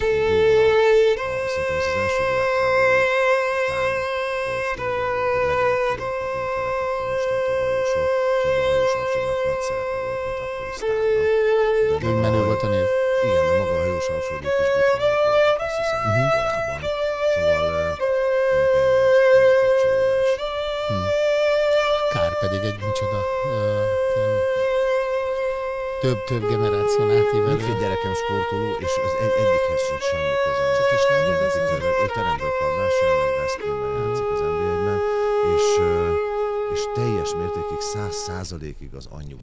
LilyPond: \new Staff \with { instrumentName = "violin" } { \time 4/4 \tempo 4 = 50 a'4 c''2. | b'4 c''2.~ | c''4 a'4 c''2 | cis''8 d''8 e''4 d''4 c''4~ |
c''4 d''2 c''4~ | c''2 gis'4 ais'4 | c''4 cis''4. c''16 ais'16 c''4 | gis'1 | }